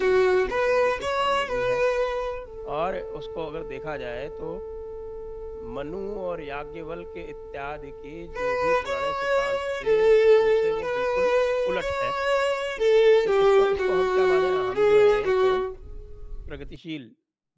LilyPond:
\new Staff \with { instrumentName = "violin" } { \time 4/4 \tempo 4 = 122 fis'4 b'4 cis''4 b'4~ | b'4 a'2.~ | a'1~ | a'1~ |
a'4 b'4 cis''2 | a'2 b'2 | cis''2 a'4 g'4 | fis'2 gis'4 fis'4 | }